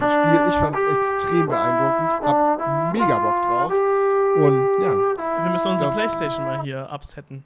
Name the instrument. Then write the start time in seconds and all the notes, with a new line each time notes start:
trombone
0.00 D4
0.74 G4
1.50 E4
2.22 D4
2.58 E4
2.98 F4
3.69 G4
5.17 E4